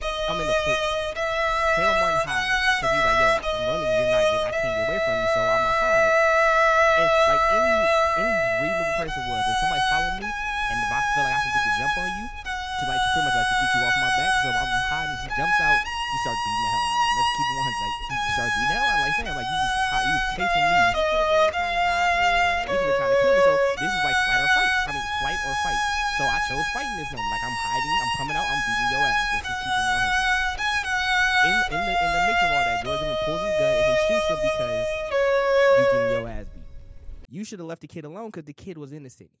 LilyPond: \new Staff \with { instrumentName = "violin" } { \time 4/4 \tempo 4 = 53 dis''4 e''4 fis''8 e''8 dis''4 | e''1 | fis''4 gis''2 fis''4~ | fis''4. gis''8 ais''2 |
gis''4 fis''4 f''8 dis''8 f''4 | cis''4 fis''4 gis''2 | ais''4 gis''4 fis''4 gis''16 fis''8. | f''4 dis''2 cis''4 | }